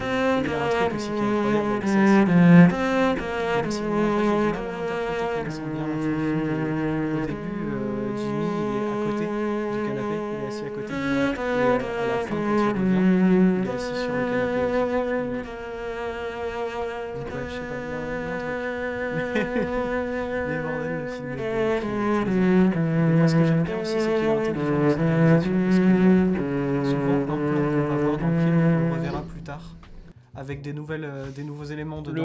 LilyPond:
\new Staff \with { instrumentName = "cello" } { \time 4/4 \tempo 4 = 66 c'8 ais8 gis4 g8 f8 c'8 ais8 | gis4 ais4 dis2 | gis1 | cis'8 b8 ais8 gis8 fis4 b4~ |
b4 ais2 b4~ | b2.~ b8 a8 | gis8 fis8 e4 a4 d8 e8 | fis4 cis4 d4 e4 | }